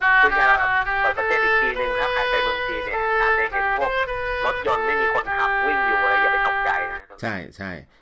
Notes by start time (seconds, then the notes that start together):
0.01 F#4
0.29 G4
0.57 F#4
0.85 G4
1.15 A4
1.74 B4
2.92 A4
3.51 G4
3.80 C5
4.06 B4
4.65 A4
5.25 G4